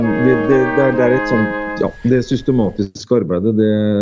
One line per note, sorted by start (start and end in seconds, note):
0.00 0.91 D#3
0.00 1.84 D#4
0.00 0.47 G#4
0.00 0.91 C#5
0.50 0.95 G4
0.91 1.82 G#3
0.91 1.87 G#4
0.91 1.82 C5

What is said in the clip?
det, det, det, er, det et sånt ja, det systematiske arbeidet, det,